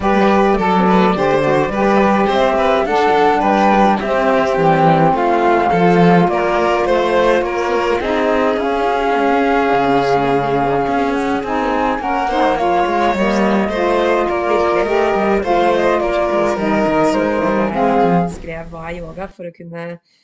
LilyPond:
<<
  \new Staff \with { instrumentName = "flute" } { \time 4/4 \tempo 4 = 105 d''1 | e''4 fis''4 g''4 e''4 | g''4 f''2 d''4 | c''4 cis''4 dis''4 f''4~ |
f''2.~ f''8 fis''8 | gis''4 fis''4 f''4 dis''4~ | dis''4 d''4 dis''4 f''8 dis''8 | d''4 dis''4 c''4 f''4 | }
  \new Staff \with { instrumentName = "violin" } { \time 4/4 b'4 a'8 b'8 c''4 b'4 | c''8 b'8 a'4 b'4 g'4~ | g'4 f'4 a'4 ais'4 | c''4 ais'4 gis'2~ |
gis'1~ | gis'4 ais'8 c''8 cis''2 | c''4 ais'2 c''4 | ais'2. gis'4 | }
  \new Staff \with { instrumentName = "saxophone" } { \time 4/4 g'4 a'4 g'8 fis'8 g'4~ | g'4 d'2 c'4~ | c'2 f'2~ | f'2 dis'4 cis'4~ |
cis'1 | dis'4 cis'8 dis'8 f'4 ais4 | f'2 g'4 f'4~ | f'4 dis'2 c'4 | }
  \new Staff \with { instrumentName = "cello" } { \time 4/4 g4 fis4 d4 g4 | c'4 d'4 g4 c'4 | e4 a4 f4 ais4 | a4 ais4 c'4 cis'4~ |
cis'4 cis2 cis'4 | c'4 ais4. gis8 g4 | a4 ais4 a8 g8 a4 | ais8 gis8 g8 dis8 gis8 g8 gis8 f8 | }
>>